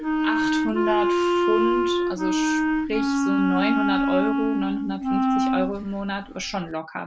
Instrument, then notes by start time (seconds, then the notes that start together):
clarinet
0.00 D#4
0.72 F4
2.15 D#4
2.87 C#4
5.00 C4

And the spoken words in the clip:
800 Pfund, also sprich so 900 Euro, 950 Euro im Monat, schon locker.